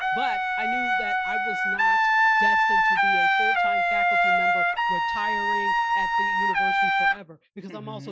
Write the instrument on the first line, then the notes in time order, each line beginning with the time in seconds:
trumpet
0.00 F#5
1.78 A5
2.96 G5
3.55 F5
4.76 A#5
6.54 G5